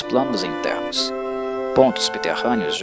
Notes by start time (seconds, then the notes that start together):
0.00 D4 F4 B4 D5
0.93 C4 G4 C5 E5
1.87 A3 A4 F#5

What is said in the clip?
planos internos, pontos subterrâneos de